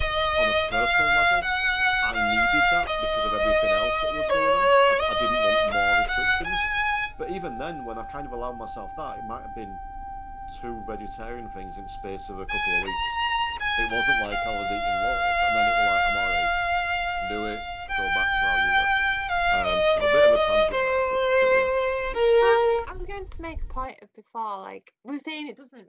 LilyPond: \new Staff \with { instrumentName = "violin" } { \time 4/4 \tempo 4 = 84 dis''4 f''4 fis''4 f''4 | dis''2 cis''4 dis''4 | f''8 fis''8 gis''4 g''2~ | g''1~ |
g''4. gis''8 ais''4 gis''8 g''8 | f''1~ | f''4 g''2 f''8 dis''8 | d''8 dis''8 c''2 ais'4 | }